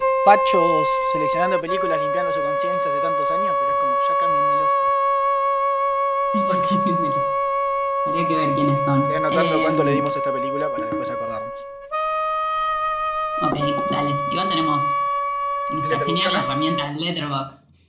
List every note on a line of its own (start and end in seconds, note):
0.00 1.64 C5
1.65 11.90 C#5
11.90 13.54 D#5
13.58 16.87 C#5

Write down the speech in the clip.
fachos seleccionando películas, limpiando su conciencia hace tantos años, pero es como, ya cámbienmelos. por favor. Ya cámbienmelos. Habría que ver quiénes son. Estoy anotando cuánto le Eh, dimos a esta película para después acordarnos. Ok, dale. Igual tenemos nuestra genial ¿no? herramienta Letterbox.